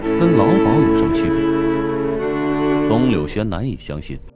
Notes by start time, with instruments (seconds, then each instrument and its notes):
0.00 cello A2, viola C#4, violin E4 A4
1.09 cello C#3, viola A3, violin E4
2.16 cello D3, violin D4 F#4